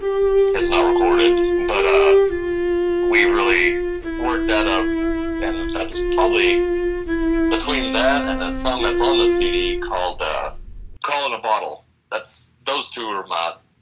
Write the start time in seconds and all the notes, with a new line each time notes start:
0.00 G4
0.57 F4
1.73 G4
2.29 F4
4.03 E4
5.92 F4
7.06 E4
7.63 C4
8.78 F4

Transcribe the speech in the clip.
It's not recorded, but uh, we really worked that up, and that's probably between that and a song that's on the CD called uh, "Call in a Bottle." That's those two are my